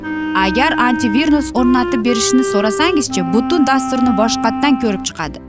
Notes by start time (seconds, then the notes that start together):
0.00 D#4
1.53 F4
2.04 G4
3.06 C4